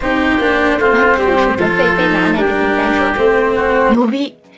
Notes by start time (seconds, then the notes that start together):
0.00 C4 D#4 G4 C5
0.38 A#3 D4
0.77 A3 C4 F4
1.16 G3 G4
1.58 F3 F4 A4
1.96 D#4
2.34 G3 D4 G4 A#4
3.17 A3 C4 C5
3.55 F#4